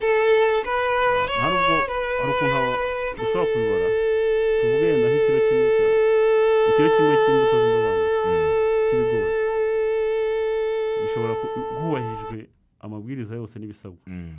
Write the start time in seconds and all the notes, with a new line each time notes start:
0.00 A4
0.64 B4
1.27 C#5
1.88 B4
3.17 A4